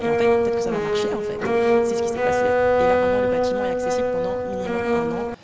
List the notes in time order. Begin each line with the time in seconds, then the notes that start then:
0.00 A#3
0.71 G#3
1.44 A#3
2.16 B3
4.65 A#3